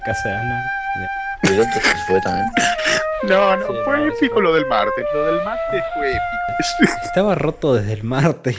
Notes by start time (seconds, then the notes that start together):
0.00 G5
1.39 G#5
1.58 G5
1.83 G#5
2.27 G5
2.52 F5
2.74 D#5
3.19 C5
3.64 D5
4.08 A#4
4.56 C5
5.00 D5
5.44 E5
5.89 F5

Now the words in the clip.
casa de Anar. Y el otro se fue también. No, no, Sí, fue épico fue. lo del martes. Lo del martes fue épico. Estaba roto desde el martes